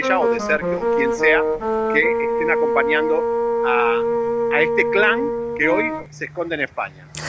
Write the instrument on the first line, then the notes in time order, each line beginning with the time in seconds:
bassoon
0.00 C4
0.20 A#3
0.38 G#3
0.60 F3
0.79 A#3
1.17 D#3
1.59 A3
2.00 A#3
5.60 D#4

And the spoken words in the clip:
ella o de Sergio o quien sea que estén acompañando a, a este clan que hoy se esconde en España.